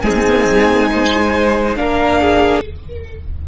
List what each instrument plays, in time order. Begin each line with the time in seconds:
0.00 cello C4, viola D#4, violin G#4 G#5
0.89 cello G#3, violin C5
1.76 cello A#3, viola D4, violin A#4 F5
2.20 violin G#4